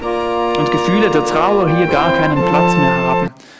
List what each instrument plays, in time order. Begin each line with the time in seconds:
0.00 double bass A#3, saxophone F4 D5, oboe A#5
1.66 oboe G5
1.88 saxophone E4 C5
1.94 double bass C4
2.35 double bass F3, saxophone A4, oboe A5